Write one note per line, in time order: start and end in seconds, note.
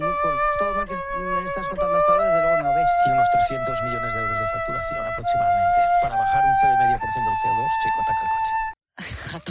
0.00 0.86 D5
0.87 1.74 C#5
1.76 2.18 D5
2.18 2.62 E5
2.62 3.47 F5
3.47 5.21 E5
5.23 6.09 F5
6.10 6.97 G5
6.99 8.73 A5